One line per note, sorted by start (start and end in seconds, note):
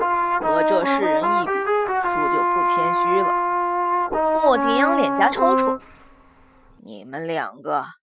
0.00 0.41 F4
0.42 0.82 D#4
0.82 1.02 C#4
1.02 1.22 D#4
1.22 1.43 F4
1.46 1.66 G4
1.66 1.86 G#4
1.87 2.04 F#4
2.04 4.11 F4
4.13 4.53 D#4
4.53 5.35 C#4
5.37 5.79 C4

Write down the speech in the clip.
和这世人一比，叔就不谦虚了。莫景阳脸颊抽搐。你们两个